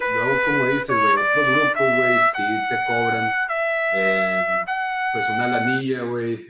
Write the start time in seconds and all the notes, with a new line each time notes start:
0.00 B4
0.88 C#5
1.16 D5
1.75 E5
2.34 F#5
3.48 E5
4.66 F#5